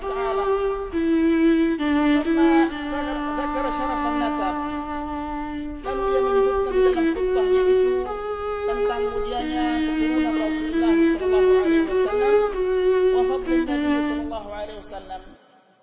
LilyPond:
\new Staff \with { instrumentName = "viola" } { \time 4/4 \tempo 4 = 134 g'2 e'2 | d'4 e'4 d'2~ | d'1~ | d'4 g'2 fis'8 e'8 |
fis'2 gis'2~ | gis'4 dis'2. | e'4 fis'4 e'8 fis'8 gis'4 | fis'2 e'8 d'4. | }